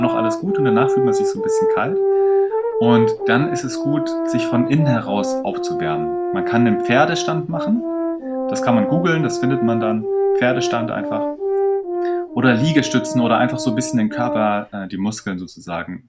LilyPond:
\new Staff \with { instrumentName = "horn" } { \time 4/4 \tempo 4 = 132 e'4 g'2 a'4 | g'4. a'16 ais'16 a'4 g'8 f'8 | e'2~ e'8 d'8 c'4 | f'1~ |
f'8 d'8 e'4 c'2 | f'2 g'4 f'8. dis'16 | d'4 g'4 f'4 dis'4~ | dis'2. d'4 | }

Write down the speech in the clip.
noch alles gut und danach fühlt man sich so ein bisschen kalt. Und dann ist es gut, sich von innen heraus aufzuwärmen. Man kann einen Pferdestand machen. Das kann man googeln, das findet man dann. Pferdestand einfach. Oder Liegestützen oder einfach so ein bisschen den Körper, äh, die Muskeln sozusagen